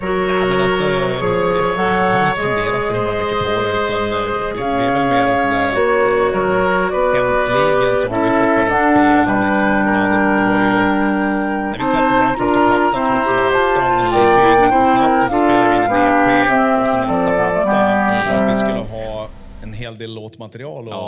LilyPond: <<
  \new Staff \with { instrumentName = "flute" } { \time 4/4 \tempo 4 = 102 cis''2. fis''4 | dis''2.~ dis''8. f''16~ | f''4.~ f''16 cis''2 d''16~ | d''4.~ d''16 e''4 fis''4 g''16~ |
g''1 | a''4 ais''2 a''4 | g''2 f''2 | e''4 d''2 e''4 | }
  \new Staff \with { instrumentName = "oboe" } { \time 4/4 ais'2 cis''2~ | cis''4 c''2~ c''8. cis''16~ | cis''2~ cis''8. ais'4 b'16~ | b'4.~ b'16 a'2 b'16~ |
b'8. ais'2.~ ais'16 | c''4 ais'4 c''2 | d''4 c''8 ais'8 a'4 g'4~ | g'4 a'4 g'2 | }
  \new Staff \with { instrumentName = "clarinet" } { \time 4/4 fis'2 gis'4 a'4 | gis'1~ | gis'4.~ gis'16 fis'2~ fis'16~ | fis'8. g'4 e'4 d'4~ d'16~ |
d'1 | dis'4 f'4 c'8 g'4 f'8~ | f'8 e'16 d'16 e'4 f'4 d'4 | c'4. b16 a16 b4 g4 | }
  \new Staff \with { instrumentName = "bassoon" } { \time 4/4 fis2 f4 fis4 | gis2.~ gis8. cis'16~ | cis'4.~ cis'16 ais4 fis4 b16~ | b4.~ b16 cis'4 d'4 g16~ |
g1 | c'4 d'4 e'4 f'4 | ais4 c'4 d'4 b4 | c'4 f4 g4 c4 | }
>>